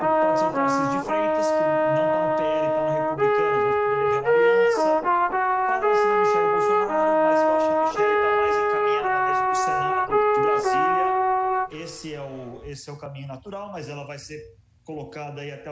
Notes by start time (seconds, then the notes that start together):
0.00 D#4
0.52 C#4
1.08 D#4
3.17 G#4
4.24 A#4
4.76 D#4
5.03 F4
5.31 F#4
5.81 G#4
6.88 D#4
7.95 G#4
9.02 F#4
10.10 G#4
10.63 F#4